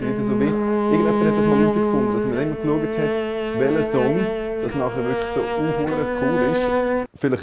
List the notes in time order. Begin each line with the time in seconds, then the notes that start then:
0.00 G#3
2.33 A3
4.70 A#3
5.88 B3